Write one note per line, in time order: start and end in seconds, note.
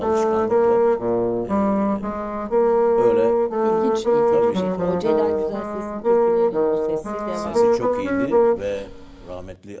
0.00 0.48 A3
0.48 0.98 A#3
0.98 1.48 A#2
1.48 1.98 G3
2.02 2.49 G#3
2.49 3.49 A#3
3.49 4.00 A3
4.04 4.53 A#3
4.53 4.77 F#3
4.77 5.02 F3
5.02 5.52 D#3
5.52 6.02 G#3
6.03 6.51 A#3
6.51 7.02 D#3
7.04 7.53 G#3
7.53 7.78 A#3
7.80 8.03 B3
8.03 8.28 C#4
8.30 8.55 A#3